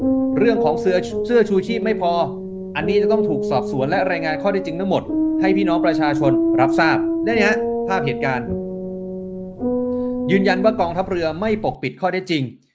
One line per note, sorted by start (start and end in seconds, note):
0.00 0.53 C4
0.53 1.10 A#3
1.10 1.66 G#3
1.66 2.79 F#3
2.80 3.93 G#3
3.93 5.06 C#4
5.08 6.20 D#4
6.20 7.33 E4
7.33 8.45 A#3
8.45 9.59 F#3
9.60 10.73 B3